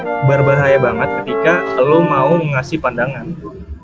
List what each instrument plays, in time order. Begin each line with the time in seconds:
0.00 tuba A#3, trombone D4, trumpet F5
0.06 horn D5
0.34 tuba A3, horn C5
0.63 tuba G3, trombone E4, horn A#4, trumpet G5
0.94 trombone D4, trumpet F5
1.25 tuba A3, trombone C#4, horn A4, trumpet E5
1.55 horn G4
1.84 tuba D3, trombone D4, horn F#4, trumpet D5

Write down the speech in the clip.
berbahaya banget ketika lu mau ngasih pandangan.